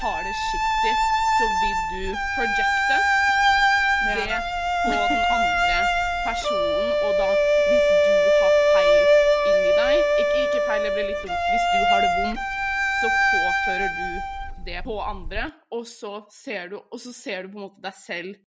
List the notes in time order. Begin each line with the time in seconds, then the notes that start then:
0.00 A5
2.12 G5
4.29 F5
6.43 D5
11.27 F5
12.35 G5